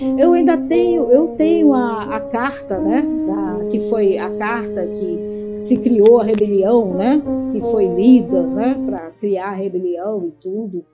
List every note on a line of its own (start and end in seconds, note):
0.00 0.69 C4
0.70 1.38 A#3
1.38 2.05 G#3
2.05 2.74 C#4
2.76 3.45 D#4
3.45 6.90 G#3
6.90 7.24 C#4
7.25 7.59 C4
7.61 8.28 A#3
8.28 8.97 C4